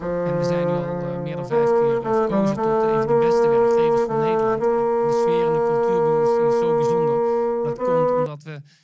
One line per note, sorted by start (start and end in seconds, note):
0.00 1.49 F3
1.49 2.00 A#3
2.03 2.29 A3
2.30 2.55 G3
2.55 3.06 A3
3.06 4.07 A#3
4.07 4.58 A3
4.59 7.77 A#3
7.77 8.26 B3